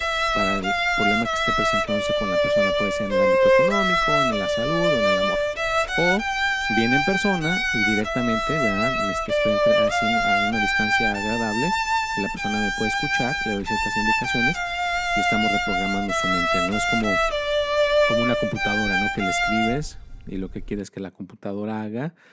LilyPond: \new Staff \with { instrumentName = "violin" } { \time 4/4 \tempo 4 = 97 e''4 f''4 e''4 d''4~ | d''4 c''4 e''4 d''4~ | d''4 e''8 fis''8 g''2 | fis''4 e''2 d''4 |
f''4 g''4 a''2 | g''2 a''4 g''8 f''8~ | f''2 e''4 f''8 e''8 | d''2 g''4 f''4 | }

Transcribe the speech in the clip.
para el problema que esté presentándose con la persona. Puede ser en el ámbito económico, en la salud o en el amor. O viene en persona y directamente, Me estoy a una distancia agradable y la persona me puede escuchar, le doy ciertas indicaciones y estamos reprogramando su mente. No es como, como una computadora, ¿no? Que le escribes y lo que quieres que la computadora haga.